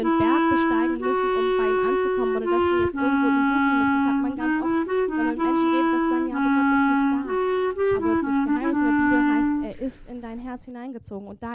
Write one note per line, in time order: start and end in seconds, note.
0.00 0.97 E4
0.99 2.42 F#4
2.42 2.91 F4
2.92 4.36 C#4
4.36 4.60 D#4
4.60 4.85 E4
4.85 5.07 F#4
5.07 5.31 D#4
5.36 6.29 E4
6.29 7.24 C#4
7.24 7.72 F#4
7.75 7.99 G4
7.99 8.22 E4
8.22 8.45 C#4
8.45 8.58 D4
8.61 8.71 E4
8.71 9.68 D4